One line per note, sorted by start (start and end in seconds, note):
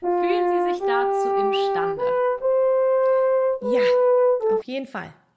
0.02 0.79 F4
0.79 1.97 G4
1.97 2.37 B4
2.40 3.60 C5
3.61 4.40 B4
4.40 4.60 A4